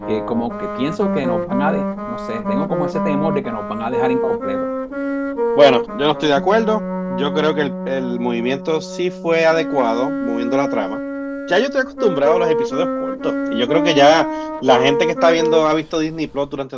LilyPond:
\new Staff \with { instrumentName = "bassoon" } { \time 4/4 \tempo 4 = 123 gis,4 gis4 g8 f8 g4 | gis4 g8 f8 g4 gis4 | ais4 c'4 cis'4 ais4 | gis8 cis8 fis2.~ |
fis2.~ fis8 cis'8~ | cis'1~ | cis'8 c'8 ais4 c'4 cis'4 | d'4 dis'4 ais4 c'8 ais8 | }